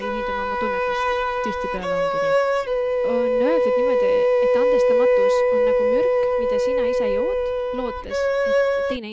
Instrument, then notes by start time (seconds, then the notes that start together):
violin
0.00 B4
1.82 C#5
2.66 B4
8.09 C#5